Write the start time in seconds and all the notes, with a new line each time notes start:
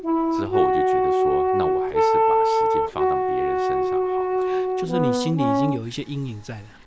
0.00 E4
0.47 F#4
1.92 A4
2.92 F#4
4.86 B3
5.33 C#4